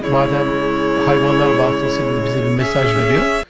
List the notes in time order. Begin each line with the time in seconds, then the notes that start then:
0.00 C#3 G#3 E4 C#5
2.57 C#4 G#4 E5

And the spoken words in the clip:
Madem hayvanlar vasıtasıyla bize bir mesaj veriyor.